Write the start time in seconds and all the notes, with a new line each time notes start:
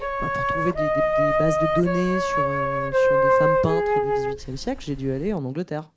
0.00 C#5
0.74 D#5
1.85 C#5
2.92 C5
3.64 G#4